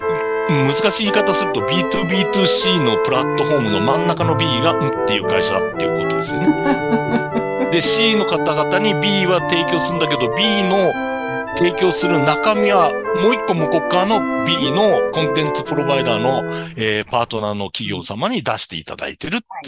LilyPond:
<<
  \new Staff \with { instrumentName = "trumpet" } { \time 4/4 \tempo 4 = 115 c''2 d''4 e''4~ | e''4 c''4 b'2 | a'2 d''4 e''4 | fis''2 e''2 |
fis''2 a''4 b''8. ais''16 | g''2 a''8 g''8 f''4 | e''8 d''8 c''4 d''4 e''4 | d''4 c''4 b'2 | }
  \new Staff \with { instrumentName = "horn" } { \time 4/4 a'2 g'4. a'8 | b'4 a'2 gis'4 | e'2 a'4 g'4 | fis'8 g'8 a'8 fis'8 b'4 a'4~ |
a'2 d''2~ | d''4 c''8 ais'8 a'2 | b'4 a'4 g'8 f'8 e'4 | a'8 b'8 e'8 fis'8 gis'2 | }
  \new Staff \with { instrumentName = "trombone" } { \time 4/4 e'2 d'4 c'4 | b4 e'4 f'4 e'8 d'8 | c'4. b8 a4 b8 cis'8 | d'2. cis'4 |
d'2 f'2~ | f'4 e'2 d'4 | b4 e'4 d'4 c'4~ | c'8 b8 c'8 d'8 e'2 | }
  \new Staff \with { instrumentName = "tuba" } { \time 4/4 a2 b4 c'4 | gis4 a4 d4 e4 | a,4 a8 g8 fis4 e4 | d8 e8 d4 g4 a4 |
d2 d'8 c'8 ais8 a8 | ais4 c'4 cis'4 d'4 | gis4 a4 b4 c'4 | fis8 gis8 a4 e2 | }
>>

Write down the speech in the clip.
難しい言い方すると B2B2C のプラットフォームの真ん中の B が、んっていう会社だっていうことですよね。で、C の方々に B は提供するんだけど、B の 提供する中身は、もう一個向こう側の B のコンテンツプロバイダーの、えーパートナーの企業様に出していただいてるはい。